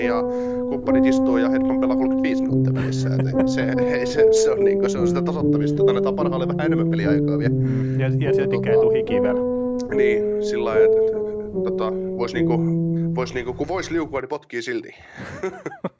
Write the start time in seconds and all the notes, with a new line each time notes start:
0.00 B3
0.86 C4
2.49 C3
3.33 C4
3.73 B3
4.15 A3
4.56 G3
4.97 F3
5.39 D3
5.76 G3
6.20 F3
6.61 E3
7.02 D3
7.42 C3
8.25 G3
8.65 A3
9.07 B3
9.90 G#3
10.72 A3
11.13 G#3
11.53 F#3
12.34 E3